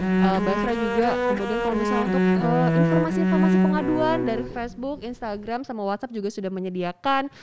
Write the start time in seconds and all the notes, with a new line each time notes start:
0.00 F#3
0.35 G#3
0.69 A#3
1.03 B3
1.38 A#3
1.72 G#3
2.06 F#3
2.39 E3
3.09 F#3
3.80 B2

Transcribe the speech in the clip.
eh, Basra juga. Kemudian kalau misalnya untuk eh, informasi-informasi pengaduan dari Facebook, Instagram sama WhatsApp juga sudah menyediakan.